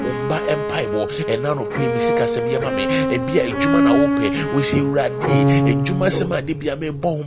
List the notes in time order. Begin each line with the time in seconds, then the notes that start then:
0.00 G#3
1.76 A#3
2.64 C4
3.52 C#4
4.35 G#3
5.26 C#3